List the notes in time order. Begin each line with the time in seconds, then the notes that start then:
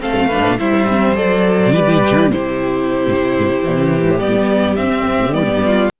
0.00 A3 C4 A4 F5
0.27 D4 B4
0.58 G3 E4 C5 E5
0.87 C4
1.14 F#3 A4 D5
1.73 G3 G4 B4
2.30 C3 E4 G4 C5
3.62 E3
4.19 G3 B3 D5
4.75 C4 E5
5.31 G3 B3 D5
5.65 F4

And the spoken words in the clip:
stay ready for anything. DB Journey is the only luggage you need award winning